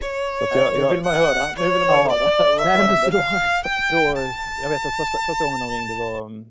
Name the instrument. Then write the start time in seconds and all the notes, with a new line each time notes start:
violin
0.01 C#5
1.03 F#5
1.56 C#5
2.09 D5
2.58 E5
3.11 F5
3.63 G5
4.15 A5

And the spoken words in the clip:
Nej, jag, nu vill man höra. Nu vill man ja, höra nej, men så då, då, Jag vet att första, första gången de ringde då,